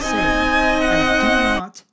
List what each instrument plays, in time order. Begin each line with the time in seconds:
0.00 cello C4, viola D#4, violin D#5 G#5
0.80 violin F#5